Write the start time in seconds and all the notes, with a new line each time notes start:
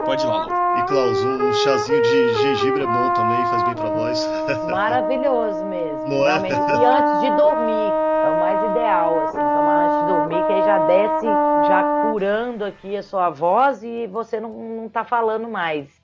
0.00 D#4
0.47 F4
0.88 G4
1.38 G#4
1.88 A#4
2.35 G#4
2.58 G4
2.82 F4
3.75 D#4
6.51 D4
7.46 D#4
9.35 D4
10.31 D#4
11.23 D4